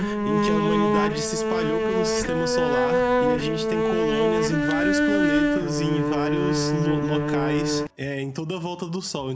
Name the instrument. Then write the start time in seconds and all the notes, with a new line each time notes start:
cello
0.00 G#3
1.11 A3
2.25 B3
3.40 A3
4.50 D4
5.60 D3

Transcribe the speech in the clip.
Em que a humanidade se espalhou pelo sistema solar e a gente tem colônias em vários planetas e em vários lo locais é, em toda a volta do Sol, em